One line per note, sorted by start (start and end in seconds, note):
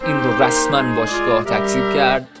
0.00 0.35 C4
0.00 1.10 D#4
0.00 0.75 G4
0.00 1.07 C5
0.38 0.74 A#3
0.74 1.47 G#3
0.74 1.45 G#4
1.07 1.44 F4
1.07 1.43 D5
1.44 2.18 G3
1.44 2.17 G4
1.44 2.18 A#4
1.44 2.17 E5